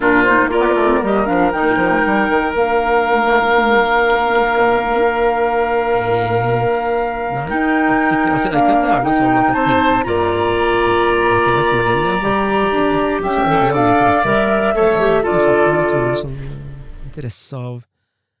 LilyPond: <<
  \new Staff \with { instrumentName = "flute" } { \time 4/4 \tempo 4 = 118 ais'8 c''8 d''4 dis''8 f''8 g''4~ | g''4 f''2.~ | f''1~ | f''2~ f''8. g''4~ g''16~ |
g''8. f''4 g''4 a''4 ais''16~ | ais''1~ | ais''2 g''4 f''4 | e''2 d''2 | }
  \new Staff \with { instrumentName = "oboe" } { \time 4/4 f'4 ais'2.~ | ais'1~ | ais'1~ | ais'1~ |
ais'2~ ais'8. c''4 d''16~ | d''1~ | d''2 e''4 d''4~ | d''4 cis''4 a'2 | }
  \new Staff \with { instrumentName = "clarinet" } { \time 4/4 d'8 dis'8 f'4 g'8 d'8 dis'4~ | dis'4 d'2.~ | d'1~ | d'2~ d'8. dis'4~ dis'16~ |
dis'8. ais4 dis'2 f'16~ | f'1 | g'2~ g'8 a'4. | ais'4 a'8 g'8 f'2 | }
  \new Staff \with { instrumentName = "bassoon" } { \time 4/4 ais,4 ais8 a8 g8 f8 dis8 f8 | g8 dis8 ais2.~ | ais1~ | ais2~ ais8. dis'4~ dis'16~ |
dis'8. d'4 dis'4 c'4 ais16~ | ais1 | g4 d'4 cis'4 d'4 | g4 a4 d2 | }
>>